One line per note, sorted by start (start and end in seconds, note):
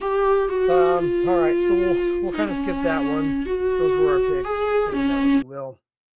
0.00 0.48 G4
0.48 0.97 F#4
0.99 2.33 F4
2.33 2.46 D#4
2.47 3.46 C#4
3.46 4.44 F#4
4.44 4.92 G#4
4.92 5.42 C#4